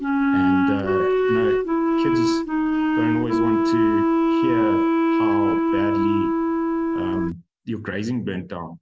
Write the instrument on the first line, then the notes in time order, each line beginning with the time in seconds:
clarinet
0.00 C#4
0.83 F#4
1.64 E4
2.44 D#4
3.25 E4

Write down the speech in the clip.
And uh, you know, kids don't always want to hear how badly um, your grazing burnt down.